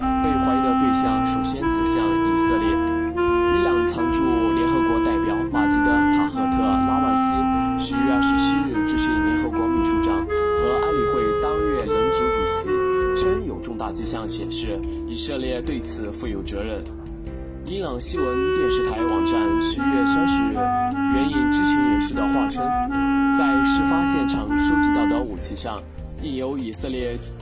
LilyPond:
\new Staff \with { instrumentName = "clarinet" } { \time 4/4 \tempo 4 = 76 c'2 e'2 | f'4 e'2 d'4 | c'2 cis'4 dis'4 | e'4 gis'2 a'4 |
fis'4 e'2.~ | e'2. fis'4 | e'4 cis'4 b8 cis'8 d'4 | cis'8 b8 cis'2 d'4 | }